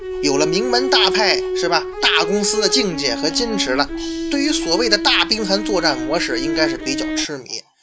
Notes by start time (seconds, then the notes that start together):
0.00 F#4
1.92 G#4
2.89 C#4
3.88 E4
5.33 D#4
6.29 E4
6.80 D#4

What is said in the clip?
有了名门大派是吧？大公司的境界和矜持了，对于所谓的大兵团作战模式，应该是比较痴迷。